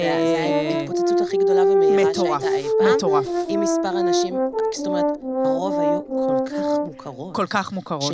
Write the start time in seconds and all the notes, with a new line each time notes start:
0.00 E4
0.43 D4
0.63 E4
0.88 F4
1.29 G4
2.15 F4
2.40 G4
2.62 A4
3.02 G4
3.25 F4
3.45 E4
3.88 F4
4.29 C4
4.52 A4
4.77 D4
5.20 C4
5.62 D4
6.08 C4
6.49 D4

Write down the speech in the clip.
אה, ההתפוצצות הכי גדולה ומהירה שהייתה אי פעם. מטורף. עם מספר הנשים, זאת אומרת, הרוב היו כל כך מוכרות. כל כך מוכרות.